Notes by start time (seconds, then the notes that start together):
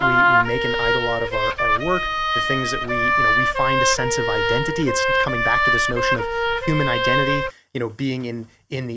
0.00 F4
0.44 A#4
1.31 C5
1.57 D5
1.79 D#5
2.88 D5
3.54 C5
3.97 A#4
4.86 C5
5.27 D5
5.95 C5
6.17 A#4
6.61 C5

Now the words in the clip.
We we make an idol out of our, our work, the things that we, you know, we find a sense of identity. It's coming back to this notion of human identity, you know, being in in the